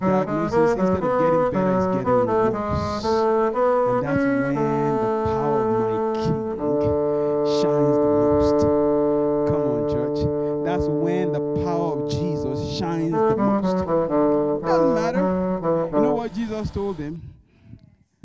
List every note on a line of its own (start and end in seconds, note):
0.00 0.26 F#3
0.26 0.50 G#3
0.50 0.75 A#3
0.76 1.00 F#3
1.00 1.50 B3
1.53 2.03 F#3
2.03 2.26 B3
2.26 2.51 A3
2.52 3.02 G#3
3.02 3.52 A3
3.52 4.03 B3
4.04 4.54 C#4
4.54 6.55 A3
6.57 13.10 D3
13.10 13.35 A3
13.36 13.61 G3
13.61 13.85 F#3
13.85 14.07 E3
14.07 14.58 D3
14.62 15.12 E3
15.13 15.61 F#3
15.61 15.86 E3
15.91 16.16 D3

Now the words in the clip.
diagnosis, instead of getting better, is getting worse. And that's when the power of my king shines the most. Come on, church. That's when the power of Jesus shines the most. It doesn't matter. You know what Jesus told him?